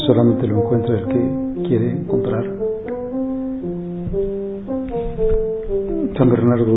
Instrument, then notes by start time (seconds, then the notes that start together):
tuba
0.00 D4
0.26 C4
0.54 A#3
1.04 C4
1.55 F3
2.07 G3
2.58 A3
2.85 B3
3.11 C4
3.62 F3
4.11 G3
4.67 C4
4.90 A#3
5.16 A3
5.68 G3
6.18 F3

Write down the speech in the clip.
solamente lo encuentra el que quiere encontrar. San Bernardo